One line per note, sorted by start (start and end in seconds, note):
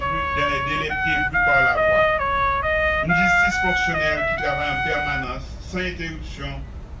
0.00 0.88 C#5
0.88 1.32 F#5
1.33 1.76 F5
1.76 2.18 D#5
2.18 2.62 C#5
2.62 3.06 D#5
3.08 3.51 F5
3.51 3.93 F#5
3.93 4.15 D#5
4.16 4.37 E5
4.37 5.24 F#5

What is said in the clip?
dans les délais prévus par la loi. Une justice fonctionnelle qui travaille en permanence, sans interruption,